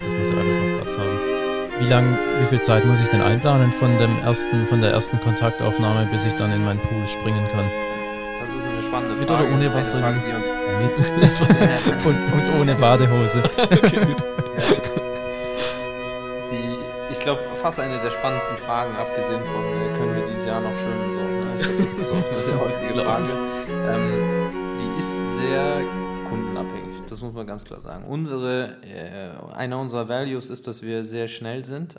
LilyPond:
<<
  \new Staff \with { instrumentName = "violin" } { \time 4/4 \tempo 4 = 71 c''4 dis''4 f''4 g''4 | gis''2 g''2 | gis''2. fis''4~ | fis''4 gis''4 fis''4 e''4 |
dis''1~ | dis''4 e''4 dis''4 cis''4~ | cis''2 dis''2 | cis''8 b'8 ais'2. | }
  \new Staff \with { instrumentName = "violin" } { \time 4/4 gis'4 g'4 f'4 ais'4 | c''4 ais'2. | c''2 cis''2 | b'2 ais'4 b'4~ |
b'1~ | b'4 cis''4 b'2 | ais'2 b'4 fis'4 | gis'4 fis'2. | }
  \new Staff \with { instrumentName = "viola" } { \time 4/4 f'4 dis'4 ais'8 gis'8 g'8 f'8 | dis'4 f'4 dis'2~ | dis'2 e'2 | dis'4 e'8 dis'8 cis'4 gis'4 |
fis'1~ | fis'2. gis'4 | fis'2. b4 | cis'1 | }
  \new Staff \with { instrumentName = "cello" } { \time 4/4 f4 c'4 d'4 dis'8 d'8 | c'4 d'4 dis'4 dis4 | gis2 cis'4 a4 | b4 e4 fis4 gis8 ais8 |
b4 b,2. | b4 ais4 b4 e4 | fis2 b,4 b4 | f4 fis2. | }
>>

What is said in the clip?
das muss ja alles noch Platz haben. Wie lang, wie viel Zeit muss ich denn einplanen von dem ersten, von der ersten Kontaktaufnahme, bis ich dann in meinen Pool springen kann? Das ist eine spannende Frage. Mit oder ohne Wasser? Frage, die uns ja, mit. und, und ohne Badehose. okay, gut. Ja. Die, ich glaube, fast eine der spannendsten Fragen, abgesehen von, äh, können wir dieses Jahr noch schwimmen? So, ne? Ich glaube, das ist auch eine sehr häufige Frage. Ähm, die ist sehr kundenabhängig. Das muss man ganz klar sagen. Unsere, äh, einer unserer Values ist, dass wir sehr schnell sind.